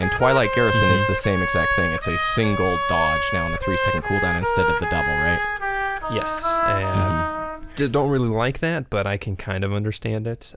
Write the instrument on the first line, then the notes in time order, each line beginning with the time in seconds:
oboe
0.00 G#4
0.19 A#4
0.42 C5
1.23 C#5
2.01 D#5
2.41 C#5
3.60 C5
4.02 G#4
4.41 A#4
4.81 G#4
5.60 G4
6.01 D#4
6.41 E4
6.80 D#4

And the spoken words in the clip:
And Twilight Garrison is the same exact thing. It's a single dodge now on a three second cooldown instead of the double, right? Yes, and d- don't really like that, but I can kind of understand it.